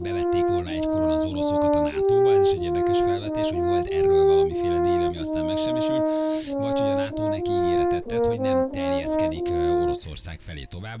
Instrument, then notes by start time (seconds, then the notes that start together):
horn
0.00 F4
0.66 D#4
1.30 D4
1.92 G4
2.56 F4
3.21 D#4
3.52 F4
3.85 G4
4.50 F4
5.15 D#4
6.44 C#4
7.10 D#4
7.37 F4
8.06 A#3
8.36 C4
8.70 C#4
9.01 D#4
9.35 F4